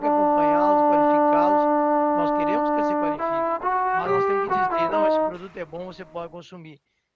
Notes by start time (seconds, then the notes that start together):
0.00 D4
3.18 E4
3.62 F#4
4.05 G4
4.49 F#4
4.70 E4
4.90 D#4